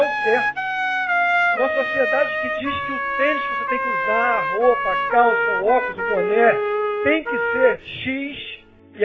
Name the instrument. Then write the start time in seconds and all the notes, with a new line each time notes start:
trumpet
0.00 G#5
0.55 F#5
1.08 F5
1.56 D#5
2.64 C#5
3.67 C5
4.61 C#5
5.10 A#4
5.67 B4
5.97 A#4
6.16 G#4
7.25 A#4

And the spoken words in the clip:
o certo. Uma sociedade que diz que o tênis que você tem que usar, a roupa, a calça, o óculos, o boné, tem que ser X e